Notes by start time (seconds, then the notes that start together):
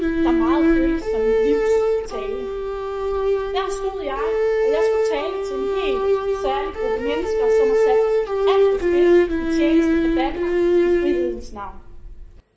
0.00 E4
1.01 A4
2.09 G4
4.16 A4
5.18 G4
6.74 A4
6.99 A#4
7.23 A4
8.26 G4
8.80 F4
9.28 E4
10.34 F4